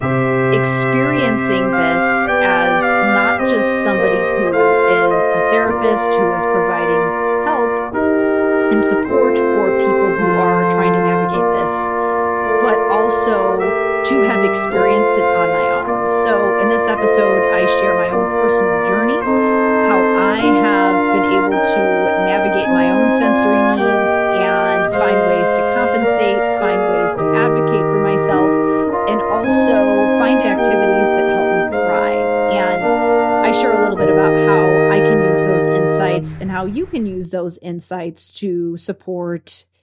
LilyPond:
<<
  \new Staff \with { instrumentName = "trumpet" } { \time 4/4 \tempo 4 = 53 e''4. f''8 g''8 f''8 dis''4 | f''8 dis''8 d''2 ais'4 | c''2 d''2 | e''4 f''4 d''4 dis''4 |
d''4 c''4 f''4 g''4 | gis''4 g''4 f''2 | dis''2 gis''4 g''4 | f''2 dis''2 | }
  \new Staff \with { instrumentName = "horn" } { \time 4/4 c''2 d''4 c''4~ | c''4 ais'2 g'4 | f'8 g'8 a'4 ais'2~ | ais'4 c''4 ais'4 c''4 |
ais'4 a'4 ais'2 | c''8 d''8 dis''2 d''4 | ais'2 c''4 g'4 | c''4 ais'8 gis'8 g'2 | }
  \new Staff \with { instrumentName = "trombone" } { \time 4/4 g'1 | f'2. dis'4 | c'4 f'2. | g'4 f'2.~ |
f'4 dis'4 f'4 dis'4~ | dis'8 f'8 g'4 c''4 ais'8 gis'8 | g'4. f'8 dis'2~ | dis'4 d'4 ais2 | }
  \new Staff \with { instrumentName = "tuba" } { \time 4/4 c4 c'4 b4 c'8 ais8 | a4 ais2 dis'4 | a4 f4 ais4 a4~ | a8 g8 a4 ais4 a4 |
ais4 c'4 d'4 cis'4 | c'4 ais4 gis4 ais4 | dis4 dis'8 cis'8 c'4 ais4 | gis4 ais4 dis2 | }
>>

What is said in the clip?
experiencing this as not just somebody who is a therapist who is providing help and support for people who are trying to navigate this, but also to have experienced it on my own. So, in this episode, I share my own personal journey, how I have been able to navigate my own sensory needs and find ways to compensate, find ways to advocate for myself, and also find activities that help me thrive. And I share a little bit about how I can use those insights and how you can use those insights to support